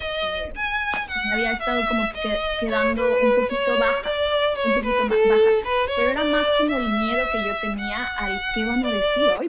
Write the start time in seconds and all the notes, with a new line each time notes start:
0.00 D#5
0.55 G#5
1.07 F#5
1.59 E5
2.14 D#5
2.68 C#5
2.96 B4
3.49 C#5
4.03 D5
4.55 C#5
4.83 B4
5.09 A4
5.64 B4
5.87 C#5
6.16 D5
6.68 E5
7.78 F#5
8.83 D5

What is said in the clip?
eh, me había estado como que quedando un poquito baja, un poquito baja pero era más como el miedo que yo tenía al qué van a decir hoy,